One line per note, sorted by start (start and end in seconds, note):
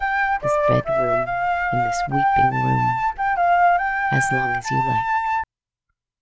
0.00 0.40 G5
0.41 0.83 D5
0.84 1.25 E5
1.25 2.09 F5
2.11 2.50 G5
2.50 3.13 A5
3.17 3.36 G5
3.36 3.78 F5
3.78 4.62 G5
4.63 5.44 A5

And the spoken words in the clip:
this bedroom, in this weeping room, as long as you like.